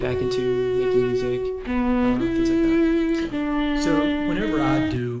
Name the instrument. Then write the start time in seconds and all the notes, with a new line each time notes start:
viola
0.00 F#4
1.66 B3
2.20 E4
3.30 D4
4.39 D#4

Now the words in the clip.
back into making music, uh, things like that. So, So whenever I do